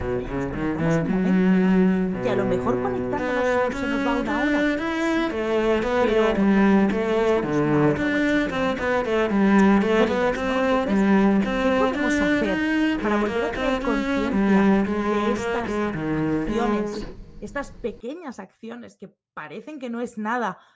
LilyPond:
\new Staff \with { instrumentName = "cello" } { \time 4/4 \tempo 4 = 113 b,8 cis8 dis8 e8 fis2 | b,2 b4 cis'4 | d'4 e'4 a4 b8 a8 | g4 a4 d4 d'4 |
c'8 b8 a8 g4 a8 b8 c'8~ | c'8 g4 c'4 d'4 dis'8~ | dis'8 gis8 ais8 c'8 cis'4 g4 | gis4 ais8 gis8 dis4 gis4 | }